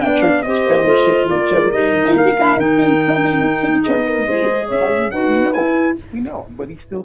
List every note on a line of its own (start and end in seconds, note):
0.00 0.45 B3
0.00 0.43 D4
0.00 0.44 D5
0.00 0.21 G5
0.21 0.42 F5
0.42 0.66 C4
0.42 0.85 G4
0.42 1.30 C5
0.42 1.27 D#5
0.67 0.84 A#3
0.84 1.26 A3
0.84 1.70 F4
1.29 1.50 A#3
1.29 3.81 A#4
1.29 1.71 D5
1.50 1.72 G#3
1.71 1.92 G3
1.71 2.35 D#4
1.71 2.13 D#5
1.92 2.13 D#3
2.13 2.55 A#3
2.13 2.59 F5
2.36 2.57 D4
2.56 3.40 D#3
2.56 4.27 D#4
2.56 3.83 G5
3.40 3.83 D#4
3.81 4.27 B3
3.81 4.03 G#4
3.81 4.68 D#5
4.06 4.27 A#4
4.27 4.70 G#3
4.27 5.12 G#4
4.27 4.66 C5
4.66 5.12 C#4
4.66 5.08 C#5
4.66 5.10 E5
5.10 5.53 D#4
5.10 5.52 F#4
5.10 5.96 B4
5.10 5.53 F#5
5.52 5.95 E4
5.52 5.96 E4
5.52 5.95 G#5